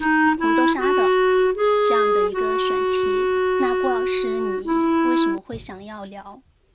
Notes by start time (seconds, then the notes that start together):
0.00 D#4
0.37 E4
0.77 F#4
1.54 G#4
2.31 F#4
4.64 E4